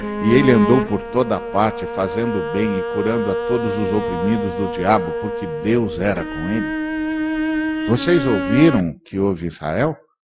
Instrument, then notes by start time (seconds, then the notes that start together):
cello
0.00 G#3
0.86 A#3
6.18 D#4
7.96 C#4